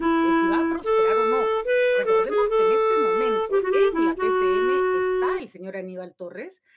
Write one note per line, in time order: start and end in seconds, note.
0.00 0.79 E4
0.83 1.65 A4
1.65 2.05 B4
2.05 2.26 A4
2.28 2.48 G#4
2.48 3.50 A4
3.50 3.61 G4
3.62 3.71 F#4
3.71 3.91 G4
3.92 4.13 E4
4.16 5.40 F#4